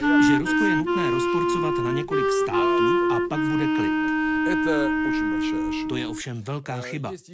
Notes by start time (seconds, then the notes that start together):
0.00 D4
0.42 D#4
0.83 F4
2.08 G4
2.49 F4
3.30 D#4